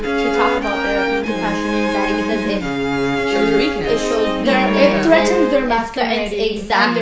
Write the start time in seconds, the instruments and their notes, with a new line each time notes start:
0.00 viola C#4, cello C#4, violin G#4 F5
0.34 cello B3
0.61 cello A#3, violin A#4 G5
1.23 cello G#3, viola D#4, violin C5 G#5
2.60 cello C#3, viola C#4, violin G#4 F5
3.19 cello C#4
3.84 cello C4, viola D#4, violin D#5
4.45 cello G3, violin A#4 C#5
5.06 cello G#3, violin G#4 C5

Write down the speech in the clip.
to talk about their depression and anxiety because it Shows weakness. It shows Their- weakness. it threatens their it threatens- masculinity and exactly.